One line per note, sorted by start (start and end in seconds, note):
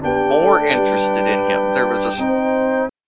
0.00 0.39 B3
0.00 2.17 D4
0.00 0.39 G4
0.00 2.89 G5
0.39 0.74 A3
0.39 0.71 A4
0.71 2.18 G3
0.71 2.16 B4
2.18 2.89 C4
2.18 2.89 D#4
2.18 2.89 C5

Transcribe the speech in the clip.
more interested in him, there was a